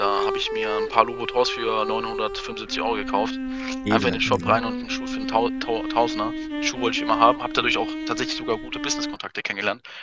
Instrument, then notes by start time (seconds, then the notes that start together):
viola
0.00 G4
0.45 A4
0.90 G4
2.68 C4
4.40 B3
4.87 C4
5.62 D#4
6.50 D4
6.74 C4
6.95 D4
7.38 D#4
8.72 D4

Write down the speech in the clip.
Da habe ich mir ein paar Louis Vuittons für 975 Euro gekauft. Einfach in den Shop rein und einen Schuh für einen Tau Tau Tausender. Den Schuh wollte ich immer haben. Habe dadurch auch tatsächlich sogar gute Business-Kontakte kennengelernt,